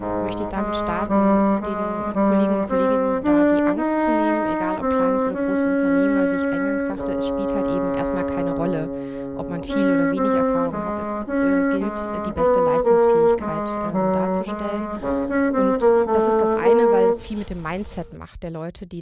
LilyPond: \new Staff \with { instrumentName = "bassoon" } { \time 4/4 \tempo 4 = 112 gis,4 gis4 g4 gis4 | g4 c'4 d'4 dis'4~ | dis'4 c'4 cis'2~ | cis'4 cis2.~ |
cis2 cis'4 c'4 | gis4 cis'4 gis4 b4 | ais4 gis4 fis4 gis4 | cis8 cis'8 c'8 ais8 a4 ais4 | }